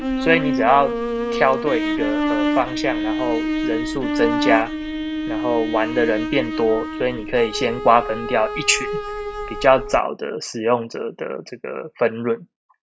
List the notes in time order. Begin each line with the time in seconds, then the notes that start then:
0.00 C4
0.66 A#3
1.66 D#4
1.98 D4
2.65 D#4
4.02 D4
4.64 D#4
7.36 G#4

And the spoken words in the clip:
所以你只要挑对一个呃方向，然后人数增加，然后玩的人变多，所以你可以先瓜分掉一群比较早的使用者的这个分润，